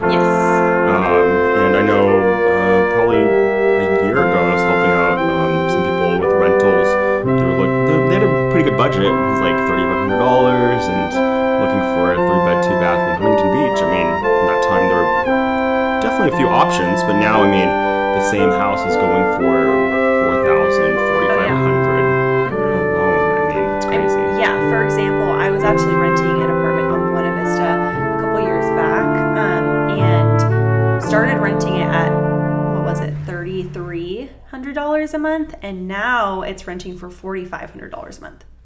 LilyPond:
<<
  \new Staff \with { instrumentName = "trumpet" } { \time 4/4 \tempo 4 = 58 f'4 c''4 d''4 e''4 | f''4 g''4 d''4 e''4~ | e''8. c''4 g''2 a''16~ | a''8. ais''4 a''4 g''4 a''16~ |
a''8. g''4 f''4 e''4 d''16~ | d''8. c''4 d''4 b'4~ b'16~ | b'8. c''8. b'8 a'4. g'8 | f'4 e'8 fis'8 d'2 | }
  \new Staff \with { instrumentName = "horn" } { \time 4/4 c'4 f'2 g'4 | a'4 g'2.~ | g'2~ g'8. c''4~ c''16~ | c''8. d''4 c''2~ c''16~ |
c''4~ c''16 b'8 a'4 g'8 c''8.~ | c''16 b'8 g'4 a'4 g'4~ g'16~ | g'2~ g'8 f'8 e'4~ | e'8 d'4 cis'8 a2 | }
  \new Staff \with { instrumentName = "trombone" } { \time 4/4 a4 c'4 ais2 | c'2 b4 c'4~ | c'8. e'4 d'4 e'4 f'16~ | f'16 e'8 d'8 e'8 f'4 e'4 f'16~ |
f'16 e'8 d'4 c'8 d'8 e'16 f'16 g'8.~ | g'16 f'8 e'4 d'2~ d'16~ | d'8. c'4.~ c'16 d'8 a4~ | a2 f2 | }
  \new Staff \with { instrumentName = "tuba" } { \time 4/4 f4 a4 ais4 g4 | f4 e8 f8 g4 c4~ | c8. c'4 b4 c'4 f16~ | f8. g4 a8 ais8 c'4 f16~ |
f8. g4 a8 b8 c'4 g16~ | g8. c4 fis4 g4 d16~ | d8. e4~ e16 f4 cis4 | d4 a,4 d2 | }
>>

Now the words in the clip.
Yes. Um, and I know uh, probably a year ago I was helping out um, some people with rentals. They were look they had a pretty good budget. It was like thirty five hundred dollars, and looking for a three bed two bath in Huntington Beach. I mean, that time there were definitely a few options, but now I mean the same house is going for four thousand, forty five hundred. Oh, yeah mm-hmm. alone. I mean, it's crazy. And yeah. For example, I was actually renting an apartment on Buena Vista a couple years back um, and started renting it at what was it $3300 a month and now it's renting for $4500 a month